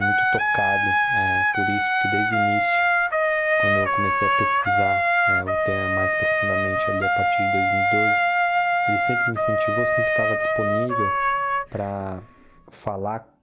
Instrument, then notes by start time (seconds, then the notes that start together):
trumpet
0.00 F#5
0.38 G#5
1.54 F#5
2.31 F5
3.11 D#5
3.85 C#5
4.65 F5
5.46 D#5
7.01 F5
9.35 D#5
10.88 C#5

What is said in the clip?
muito tocado é, por isso, porque desde o início, quando eu comecei a pesquisar é, o tema mais profundamente ali a partir de 2012, ele sempre me incentivou, sempre estava disponível para falar,